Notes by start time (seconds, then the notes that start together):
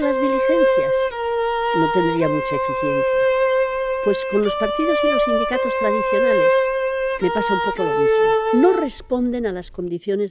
0.00 C5
1.10 A#4
2.20 C5
4.44 D5
5.52 C5
7.20 A#4
7.76 A4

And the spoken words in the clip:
las diligencias no tendría mucha eficiencia. Pues con los partidos y los sindicatos tradicionales me pasa un poco lo mismo. No responden a las condiciones